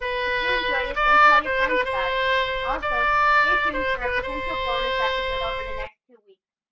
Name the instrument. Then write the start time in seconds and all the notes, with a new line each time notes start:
oboe
0.00 B4
0.95 D5
1.44 C5
1.68 B4
1.85 C5
2.82 D5
3.73 C5
4.01 B4
4.22 C5